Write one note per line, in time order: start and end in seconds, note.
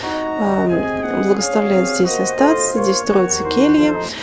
0.00 0.35 D#4
0.00 0.70 F#4
0.00 1.37 D#5
0.00 0.68 A#5
0.35 0.69 C#4
0.69 1.35 C4
0.69 2.03 G#4
0.69 1.03 G#5
1.03 1.37 F#5
1.35 1.69 C#4
1.35 2.03 C#5
1.35 2.05 F5
1.73 2.07 C4
2.03 2.37 A#3
2.03 2.37 F#4
2.03 3.05 C5
2.03 2.73 D#5
2.37 2.72 A3
2.37 3.06 F4
2.75 3.09 A#3
2.75 3.43 C#5
3.08 3.41 F#3
3.08 3.78 F#4
3.08 3.75 A#4
3.41 3.75 D#3
3.41 4.09 C5
3.75 4.09 F3
3.75 3.92 F4
3.75 4.09 A4
3.92 4.09 D#4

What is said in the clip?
благословляет здесь остаться, здесь строится келья.